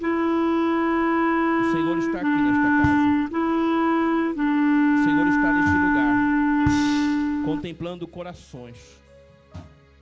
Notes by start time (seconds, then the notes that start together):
0.00 E4
2.19 D4
3.30 E4
4.34 D4